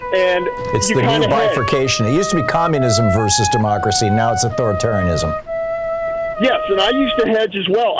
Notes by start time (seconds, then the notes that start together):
0.00 B4
1.35 C#5
1.82 D#5
2.74 E5
3.17 G#5
3.64 F#5
4.50 D#5
5.45 E5
6.34 D#5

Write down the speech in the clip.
And It's the new bifurcation. It used to be communism versus democracy. Now it's authoritarianism. Yes, and I used to hedge as well.